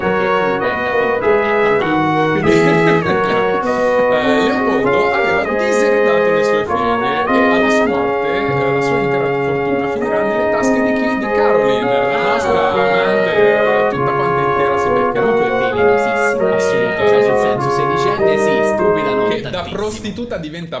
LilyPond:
<<
  \new Staff \with { instrumentName = "trumpet" } { \time 4/4 \tempo 4 = 99 cis''4 dis''4 e''4 fis''4 | e''4 cis''4 dis''2 | f''4 dis''2 cis''4 | dis''4 f''2.~ |
f''8 dis''2. f''8~ | f''8 fis''8 f''8 dis''4. cis''4~ | cis''4 fis''4 f''4 dis''4~ | dis''4 cis''4 dis''4 c''4 | }
  \new Staff \with { instrumentName = "horn" } { \time 4/4 ais'4 b'2~ b'8 ais'8 | gis'4 ais'4 b'4 a'8 gis'8~ | gis'8 ais'8 c''2 ais'4 | gis'1~ |
gis'2~ gis'8 c''4 cis''8~ | cis''2 c''4 gis'4~ | gis'4 ais'8 c''8 cis''4.~ cis''16 ais'16 | c''4 gis'4 ais'4 gis'4 | }
  \new Staff \with { instrumentName = "trombone" } { \time 4/4 fis'2 gis'4 fis'4 | gis'4 fis'2. | f'8 g'8 gis'2 f'8 fis'8 | f'8 dis'8 cis'2.~ |
cis'8 dis'2 gis'4.~ | gis'8 fis'8 ais'4 gis'8 fis'8 f'4~ | f'4 fis'4 gis'4 ais'4 | gis'8 fis'8 f'4 dis'2 | }
  \new Staff \with { instrumentName = "tuba" } { \time 4/4 fis4 b8 ais8 gis4 dis4 | e4 fis4 b4 c'4 | cis'4 gis2 ais4 | c'4 cis'4 cis2 |
cis'4. c'4 gis4 cis'8~ | cis'8 ais8 fis4 gis4 cis4 | cis'8 b8 ais4 gis4 fis4 | gis4 cis4 g4 gis4 | }
>>